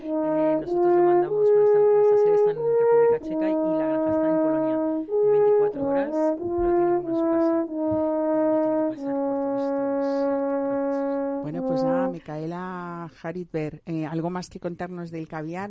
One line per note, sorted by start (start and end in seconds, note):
0.00 0.64 D#4
0.66 1.26 F4
1.26 2.54 G#4
2.56 3.19 A#4
3.20 5.08 D#4
5.08 5.72 G#4
5.73 6.05 C#4
6.05 6.37 D#4
6.39 7.02 F4
7.02 7.66 E4
7.67 8.94 D#4
8.95 11.50 C#4
11.51 12.15 C4